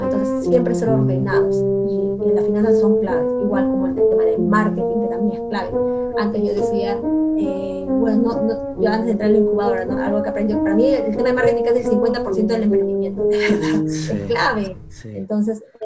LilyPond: \new Staff \with { instrumentName = "tuba" } { \time 4/4 \tempo 4 = 137 c'4 f4 c4 g4~ | g4 gis4 a4 b4 | c'4 a4 f4 ais4~ | ais4 b4 ais8 gis8 ais4 |
dis'4 cis'4 c'4 cis'4 | fis4 gis4 ais8 c'8 cis'4 | dis'4 cis'8 b8 ais4 b4 | fis4 g4 gis4 dis4 | }